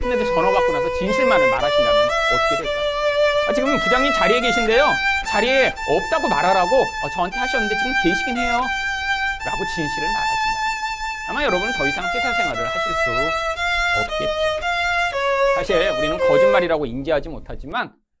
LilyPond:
\new Staff \with { instrumentName = "violin" } { \time 4/4 \tempo 4 = 115 b'2 c''4 d''4 | e''4 d''2 e''4~ | e''8 f''8 g''4 a''8 g''8 a''4~ | a''2 g''2 |
f''8 g''4. a''2~ | a''2 g''4 f''4 | e''2 f''4 dis''4 | f''4 cis''4 dis''4 c''4 | }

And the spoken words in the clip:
했는데 전화 받고 나서 진실만을 말하신다면 어떻게 될까요? 아, 지금 부장님 자리에 계신데요. 자리에 없다고 말하라고 아, 저한테 하셨는데 지금 계시긴 해요. 라고 진실을 말하신다면 아마 여러분은 더 이상 회사 생활을 하실 수 없겠죠. 사실 우리는 거짓말이라고 인지하지 못하지만